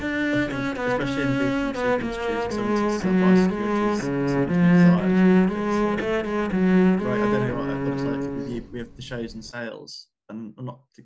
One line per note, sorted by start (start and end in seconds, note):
0.00 0.50 D4
0.51 0.76 C#4
0.76 1.01 B3
1.01 1.74 C#4
1.74 1.99 B3
2.01 2.50 A#3
2.50 3.00 G#3
3.03 3.49 F#3
3.49 3.99 G#3
4.00 4.48 C#3
4.48 4.98 F3
5.00 5.48 F#3
5.48 5.98 G#3
6.00 6.25 A3
6.25 6.50 G#3
6.51 6.98 F#3
6.98 7.48 G#3
7.51 8.51 C#3